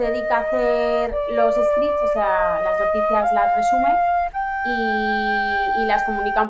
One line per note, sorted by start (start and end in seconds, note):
0.00 1.07 D#5
1.11 2.15 D5
2.15 3.21 D#5
3.21 4.29 F5
4.32 6.45 G5